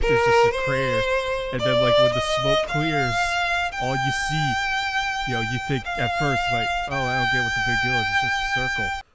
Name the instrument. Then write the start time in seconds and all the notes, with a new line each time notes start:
violin
0.01 A#4
0.51 C5
1.59 D5
2.12 D#5
2.68 F5
3.71 G5
5.85 F5
6.90 G5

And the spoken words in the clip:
There's just a crater. And then, like, when the smoke clears, all you see you know, you think at first like, oh, I don't get what the big deal is. It's just a circle.